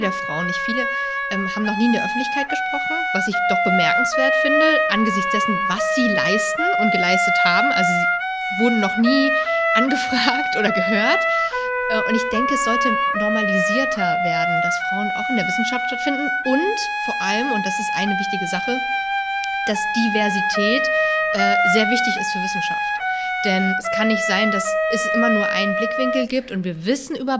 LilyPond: \new Staff \with { instrumentName = "trumpet" } { \time 4/4 \tempo 4 = 73 cis''2 gis''4 fis''4 | f''4 dis''4 cis''4 dis''4 | f''2 fis''4 dis''8 e''8 | fis''4 e''4 b'4 cis''4 |
dis''4 f''4 fis''2 | gis''2 g''2 | gis''4 dis''4 f''8 fis''8 gis''4 | fis''4 e''4 dis''2 | }